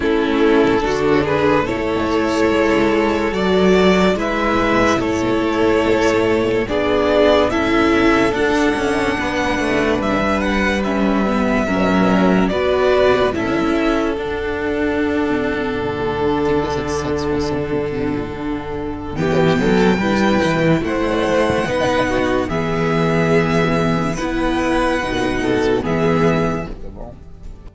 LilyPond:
<<
  \new Staff \with { instrumentName = "violin" } { \time 4/4 \tempo 4 = 72 a'4. b'8 cis''2 | d''4 e''4 cis''2 | d''4 e''4 fis''2 | e''8 fis''8 e''2 d''4 |
e''4 fis''2.~ | fis''2. g''4~ | g''4 fis''2 e''4~ | e''4 fis''2 e''4 | }
  \new Staff \with { instrumentName = "violin" } { \time 4/4 e'4 fis'8 gis'8 a'2~ | a'4 b'4 a'2 | gis'4 a'2 b'4~ | b'2 ais'4 b'4 |
a'1~ | a'2. g'8 a'8 | b'4 c''4 b'8 fis'8 gis'4~ | gis'4 b'4. a'8 gis'4 | }
  \new Staff \with { instrumentName = "viola" } { \time 4/4 cis'4 d'4 e'2 | fis'4 e'2. | d'4 e'4 d'2~ | d'4 cis'8 b8 cis'4 fis'4 |
e'4 d'2.~ | d'2. b4 | e'2 dis'4 b4~ | b4 e'4 dis'4 b4 | }
  \new Staff \with { instrumentName = "cello" } { \time 4/4 a4 d4 a4 gis4 | fis4 gis4 a2 | b4 cis'4 d'8 cis'8 b8 a8 | g2 fis4 b4 |
cis'4 d'2 d4~ | d2. e8 fis8 | g8 e8 a4 b4 e4~ | e4 b4 b,4 e4 | }
>>